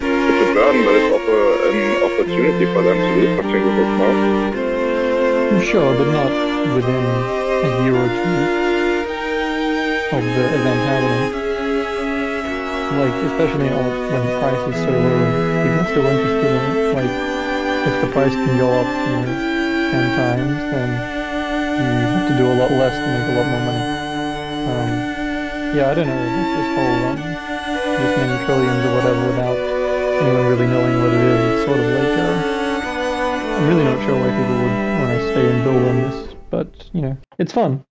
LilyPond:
<<
  \new Staff \with { instrumentName = "violin" } { \time 4/4 \tempo 4 = 53 ais'8 c''8 cis''4 c''4 ais'4 | c''4 d''4 dis''4 f''4 | g''4 gis''4 e''2 | dis''4 e''2 g''4 |
a''4 g''4 fis''2~ | fis''2. a''4 | fis''2 d''4 e''4 | fis''2 e''2 | }
  \new Staff \with { instrumentName = "violin" } { \time 4/4 f'8 a'8 ais'4 a'4 g'4 | f'2 c''4 ais'4~ | ais'4 gis'2 fis'4~ | fis'4 gis'4 a'4 g'4~ |
g'4 a'2.~ | a'1~ | a'8 b'8 cis''4 b'4. a'8~ | a'4 b'2 a'8 g'8 | }
  \new Staff \with { instrumentName = "viola" } { \time 4/4 cis'8 dis'8 f'4. dis'8 d'4 | c'4 ais8 d'8 g'4 f'4 | dis'2 cis'2 | b2 c'4 d'4 |
c'8 d'8 e'4 d'2~ | d'2. e'4 | d'4 cis'4 fis'4 e'4 | d'2. cis'4 | }
  \new Staff \with { instrumentName = "cello" } { \time 4/4 cis'8 c'8 ais4 f4 g4 | a4 ais4 c'4 d'4 | dis'4 c'4 cis'4 ais4 | b4 e4 a4 b4 |
c'4 cis'4 d'2 | d2 d'4 cis'4 | d'4 ais4 b4 cis'4 | d'8 cis'8 b8 a8 g4 a4 | }
>>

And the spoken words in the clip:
it's a burden, but it's also an opportunity for them to do something with it. No. Sure, but not within a year or two of the event happening. Like, especially in all, when the price is so low and people are still interested in it. Like, if the price can go up, you know, 10 times, then you have to do a lot less to make a lot more money. Um, yeah, I don't know, like this whole, um, this many trillions or whatever without anyone really knowing what it is. It's sort of like, uh, I'm really not sure why people would want to stay and build on this, but you know, it's fun.